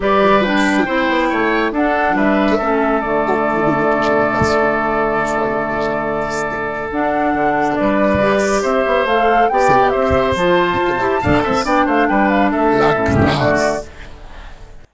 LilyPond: <<
  \new Staff \with { instrumentName = "flute" } { \time 4/4 \tempo 4 = 139 d''4 g''2. | fis''4 e''2 d''4~ | d''1~ | d''1 |
fis''2 d''2 | e''4 f''4 g''4 e''4 | a''2. g''8 f''8 | g''8 f''8 e''2 d''4 | }
  \new Staff \with { instrumentName = "oboe" } { \time 4/4 b'2 c''4 cis''4 | a'4 b'4 a'2~ | a'1~ | a'1~ |
a'2 b'2 | c''2 d''4 c''4~ | c''2 f''8 e''8 d''8 c''8 | b'4 a'4. g'8 fis'4 | }
  \new Staff \with { instrumentName = "clarinet" } { \time 4/4 g'4 d'4 e'2 | d'2 cis'4 a4~ | a1~ | a1 |
d'2. g'4~ | g'4 a'4 g'2 | f'4. g'8 a'4 d'4~ | d'2 cis'4 a4 | }
  \new Staff \with { instrumentName = "bassoon" } { \time 4/4 g2 c'8 b8 a4 | d'4 g4 a4 d4~ | d1~ | d1 |
d'4 d4 g2 | c'8 b8 a4 b4 c'4 | f4 f'8 e'8 d'8 c'8 b8 a8 | g4 a4 a,4 d4 | }
>>